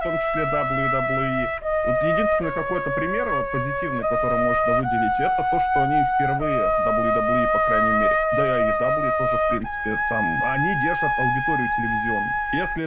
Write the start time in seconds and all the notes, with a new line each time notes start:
0.00 E5
1.61 D#5
2.41 C#5
4.01 D#5
4.82 F#5
6.39 D#5
9.63 G#5